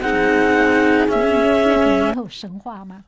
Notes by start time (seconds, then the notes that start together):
0.00 C4 D#4 G#4 F#5
1.08 C#4 E5